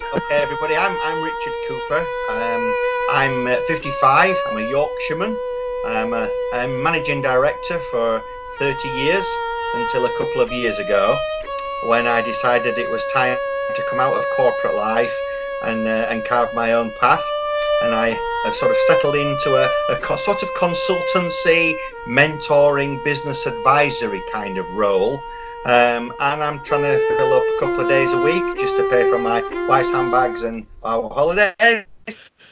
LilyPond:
\new Staff \with { instrumentName = "violin" } { \time 4/4 \tempo 4 = 63 ais'2 b'2 | cis''4 b'2.~ | b'4 ais'2 dis''4 | cis''1~ |
cis''2 d''4 ais'8 c''8 | d''4 c''2 ais'4~ | ais'1 | a'4 f'4 g'4 f'4 | }